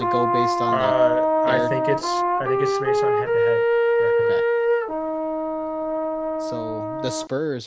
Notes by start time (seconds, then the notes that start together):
0.00 F4
0.81 D#4
2.01 F4
2.45 G4
2.84 G#4
3.25 A#4
4.87 D#4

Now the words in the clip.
it go based on like Uh, I think it's I think it's based on head to head record. Okay. So the Spurs